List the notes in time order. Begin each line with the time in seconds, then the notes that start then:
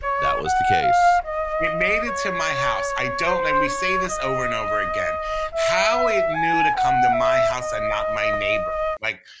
0.02 C#5
0.43 F#5
0.81 F5
1.23 D#5
2.05 C#5
3.26 C5
3.66 C#5
4.07 D#5
5.52 E5
6.34 G#5
6.75 F#5
7.12 E5
7.57 D#5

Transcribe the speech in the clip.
that was the case. It made it to my house. I don't, and we say this over and over again. How it knew to come to my house and not my neighbor. Like